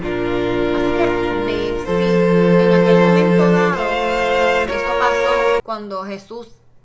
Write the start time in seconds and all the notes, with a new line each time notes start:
0.00 A#2 D4 F4 A#4
1.85 F3 F4 A4 C5
3.73 A3 C5 F5
4.67 A#3 A#4 C#5